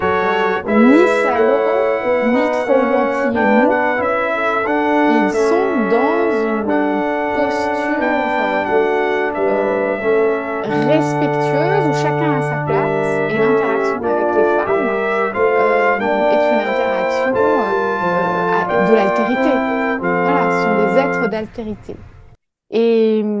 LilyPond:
<<
  \new Staff \with { instrumentName = "trumpet" } { \time 4/4 \tempo 4 = 90 cis''4 e''4 fis''2~ | fis''4 g''8 fis''8 e''4 fis''4 | e''2 fis''2 | g''4 fis''4 e''2 |
fis''2. e''4~ | e''4 d''4 e''4 f''4 | g''2 a''2 | g''2 f''2 | }
  \new Staff \with { instrumentName = "horn" } { \time 4/4 a'4 b'4 cis''4 b'4 | cis''4 b'4. a'4.~ | a'1 | b'4 fis'4 b'4 a'4~ |
a'2. ais'4 | a'8 g'8 f'4 ais'4 c''4 | d''4 c''4. ais'8 c''8 a'8 | d''4 c''8 ais'8 a'2 | }
  \new Staff \with { instrumentName = "trombone" } { \time 4/4 fis'4 e'2~ e'8 dis'8 | cis'4 d'4 e'4 d'4 | cis'2 d'2~ | d'2. cis'4 |
d'1 | cis'4 d'4 g'4 f'4 | d'4 e'4 f'2~ | f'4 e'4 c'2 | }
  \new Staff \with { instrumentName = "tuba" } { \time 4/4 fis4 gis4 a4 b4 | ais4 b4 cis'4 d'4 | a2 d'4 cis'4 | b4 a4 g4 a4 |
d2. g4 | a4 ais8 a8 g4 a4 | ais2 a8 g8 f4 | ais4 c'4 f2 | }
>>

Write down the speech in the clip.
ni salauds, ni trop gentils et mous, ils sont dans une posture euh, euh, respectueuse où chacun a sa place et l'interaction avec les femmes euh, est une interaction de l'altérité. Voilà, sont des êtres d'altérité. Et,